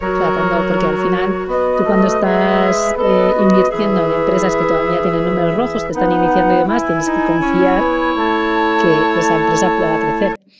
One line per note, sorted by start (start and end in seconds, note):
0.00 1.46 F#3
0.00 2.22 F#4
0.00 1.49 A#4
0.00 1.47 C#5
1.46 1.83 B3
1.46 7.40 B4
1.46 2.23 D#5
1.84 2.19 A3
2.19 2.94 G#3
2.19 2.96 G#4
2.19 2.97 E5
2.95 3.69 B3
2.95 3.33 A4
2.95 3.70 D#5
3.35 3.68 F#4
3.68 5.92 E3
3.68 5.90 G#4
3.68 5.92 E5
5.92 6.66 B3
5.92 6.65 D#4
5.92 6.68 F#5
6.65 10.35 E4
6.65 7.03 E4
6.65 8.16 G#5
7.05 7.40 D#4
7.40 7.77 C#4
7.40 10.36 C#5
7.77 8.14 B3
8.14 10.36 A3
8.14 10.36 A5